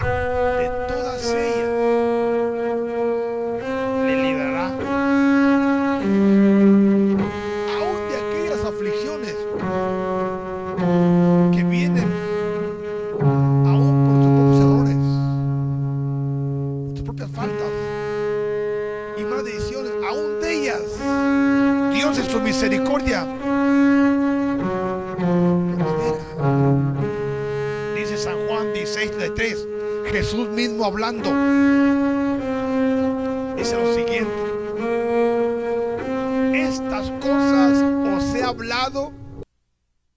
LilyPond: \new Staff \with { instrumentName = "double bass" } { \time 4/4 \tempo 4 = 50 b4 ais2 c'4 | cis'4 g4 gis2 | fis4 f4 gis4 cis4~ | cis2~ cis8 gis4.~ |
gis4. cis'4 c'4 cis'8~ | cis'8 fis8 f8 dis8 cis8 gis4.~ | gis2 cis'4 c'4 | ais8 gis8 ais4 c'4 cis'4 | }